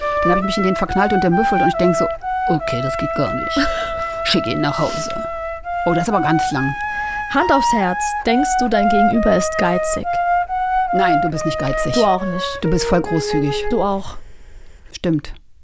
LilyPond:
\new Staff \with { instrumentName = "flute" } { \time 4/4 \tempo 4 = 138 d''4 e''4 fis''4 g''4 | e''4 fis''4 e''2~ | e''1~ | e''4 f''4 fis''4 gis''4~ |
gis''4 ais''4 gis''4 fis''4 | f''4 dis''2 f''4 | fis''4 f''4 dis''2 | cis''4 ais'4 gis'2 | }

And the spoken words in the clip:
Dann habe ich mich in den verknallt und der müffelt und ich denke so, okay, das geht gar nicht. Schick ihn nach Hause. Oh, das ist aber ganz lang. Hand aufs Herz, denkst du, dein Gegenüber ist geizig? Nein, du bist nicht geizig. Du auch nicht. Du bist voll großzügig. Du auch. Stimmt.